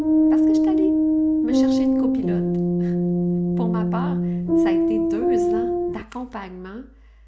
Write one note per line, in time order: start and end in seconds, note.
0.00 1.50 D#4
1.50 2.22 C4
2.22 4.47 F3
4.48 5.20 E4
5.20 5.95 F4